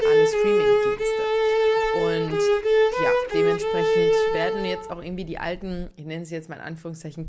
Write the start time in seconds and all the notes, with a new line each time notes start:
0.00 A4
0.32 G#4
0.98 A4
2.30 G#4
2.63 A4
2.92 B4
3.29 G#4
3.61 A4